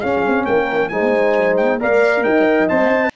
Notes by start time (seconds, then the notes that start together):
0.00 C#4 G#4 F5
0.25 C4
0.45 A#3 A#4 G5
0.88 G#3 D#4 C5 G#5
1.56 G5
1.79 A#3 A#4 D5 F5
2.23 D#4 D#5 G5
2.68 C4 C5 A5